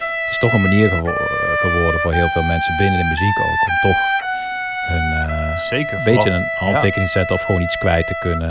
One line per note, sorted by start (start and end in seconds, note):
0.00 1.03 E5
1.06 2.11 D5
2.11 3.16 G5
3.16 3.68 A5
3.68 4.21 G5
4.21 5.26 F#5
5.27 8.43 E5